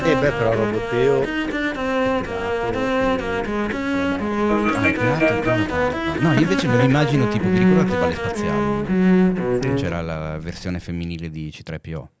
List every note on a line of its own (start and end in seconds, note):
0.00 0.25 C4
0.27 0.51 A#3
0.54 0.74 G#3
0.74 1.23 A#3
1.24 1.49 D#4
1.51 1.75 D4
1.75 2.24 C4
2.25 2.74 A#3
2.74 3.19 C4
3.19 3.44 A#3
3.45 3.70 G#3
3.72 4.19 C#4
4.19 4.68 G#3
4.70 4.94 C#4
4.96 5.18 B3
5.18 5.43 A#3
5.45 5.69 D#4
5.69 5.92 B3
5.92 6.17 E4
6.17 6.42 D#4
6.45 6.65 C#4
6.65 6.90 B3
6.92 7.13 A#3
7.13 7.37 G#3
7.42 7.88 F#3
7.88 8.13 B3
8.13 8.35 A#3
8.35 8.84 G#3
8.88 9.37 F#3
9.38 9.61 B2
9.61 9.86 C#3